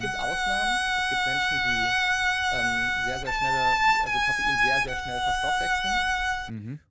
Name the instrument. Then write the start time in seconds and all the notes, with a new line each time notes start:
violin
0.00 F#5
3.26 A5
4.06 G#5
4.88 F#5